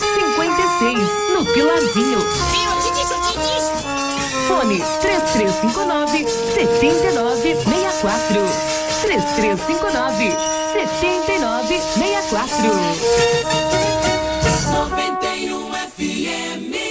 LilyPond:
\new Staff \with { instrumentName = "trombone" } { \time 4/4 \tempo 4 = 125 gis'4 f'4 gis'4 ais'4 | gis'4 f'2 dis'4 | cis'4 c'4 dis'2 | d'4 ais2. |
dis'2. d'4 | dis'1~ | dis'2 d'4 ais4 | dis'2~ dis'8 d'8 fis'4 | }